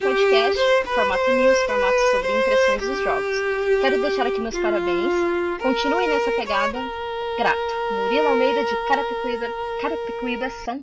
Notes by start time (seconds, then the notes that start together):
0.00 G4
0.55 C5
0.85 B4
1.12 C5
1.67 B4
2.22 C5
2.79 G4
4.53 F4
5.59 A#4
6.46 C#5
6.73 A#4